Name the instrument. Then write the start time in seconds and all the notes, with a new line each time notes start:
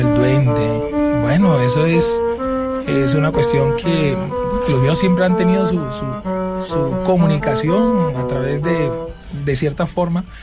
bassoon
0.00 D4
0.44 D3
0.90 D4
1.39 B3
1.91 A#3
2.37 C4
2.83 C#4
3.32 A#3
3.82 F#3
4.28 B3
5.27 A3
5.73 G#3
6.23 F#3
6.68 E3
6.89 F#3
7.18 G3
7.39 A3
7.65 B3
8.12 B2
8.61 E3